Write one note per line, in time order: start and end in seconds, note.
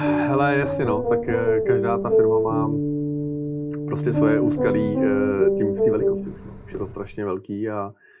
0.00 0.62 D4
0.62 0.83 C#4
0.84 1.03 B3
1.03 1.24 A#3
1.28 1.44 B3
1.44 1.64 A3
1.64 2.06 G3
2.08 2.48 A3
2.48 4.13 D3
4.13 4.55 D4
4.57 4.94 B3
4.94 5.35 C4
5.37 5.77 G3
5.77 5.97 A3
6.00 6.21 G3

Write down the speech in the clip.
Hele, jasně no, tak eh, každá ta firma má prostě svoje úskalí eh, tím v té velikosti už. No. Už je to strašně velký a